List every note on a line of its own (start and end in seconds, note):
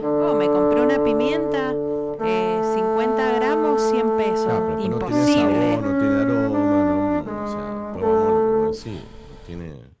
0.00 2.17 D3
2.18 5.07 A3
5.08 5.79 D4
5.79 6.51 C#4
6.51 7.23 D4
7.24 7.96 G#3
8.00 8.73 A3